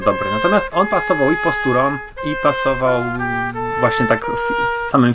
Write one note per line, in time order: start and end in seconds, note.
0.00 0.70 C5
0.71 2.11 G#4
2.16 2.84 C5
2.84 3.18 F4
3.18 3.53 G4
3.54 4.22 A4
4.22 4.92 A#4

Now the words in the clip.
dobry. Natomiast on pasował i posturą, i pasował właśnie tak z samym